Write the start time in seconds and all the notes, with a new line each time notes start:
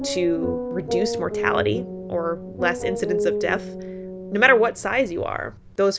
0.00 C#4
0.41 B3
0.88 A#3
1.29 G#3
1.72 F#3
2.58 B3
2.80 A#3
3.03 G#3
3.45 F#3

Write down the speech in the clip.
to reduced mortality or less incidence of death, no matter what size you are. Those